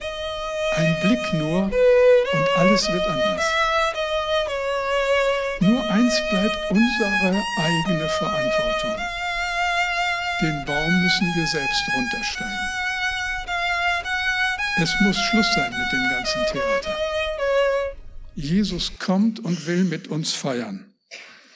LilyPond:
\new Staff \with { instrumentName = "violin" } { \time 4/4 \tempo 4 = 107 dis''2. b'4 | cis''4 dis''4 e''4 dis''4 | cis''2 dis''2 | gis''4 ais''4 dis''2 |
f''2. fis''4 | gis''2 fis''2 | f''4 fis''4 gis''8 fis''8 f''4 | fis''4 dis''8 cis''8 dis''4 cis''4 | }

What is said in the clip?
ein Blick nur und alles wird anders. Nur eins bleibt unsere eigene Verantwortung. Den Baum müssen wir selbst runtersteigen. Es muss Schluss sein mit dem ganzen Theater. Jesus kommt und will mit uns feiern.